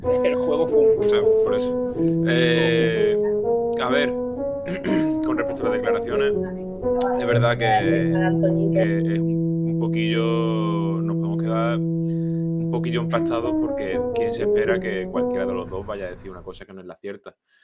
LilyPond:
\new Staff \with { instrumentName = "tuba" } { \time 4/4 \tempo 4 = 123 b4. a8 gis8 a8 b4 | e2 gis4 ais4 | b4 cis'4 dis'4 cis'8 b8 | ais8 gis8 fis4 b4 b,4 |
e1~ | e1~ | e2. e'8 dis'8 | cis'8 b8 ais8 gis8 fis4 b4 | }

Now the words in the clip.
El juego fue un poco. Por eso. Eh, a ver, con respecto a las declaraciones, es verdad que, que es un, un poquillo, nos podemos quedar un poquillo impactados porque quién se espera que cualquiera de los dos vaya a decir una cosa que no es la cierta.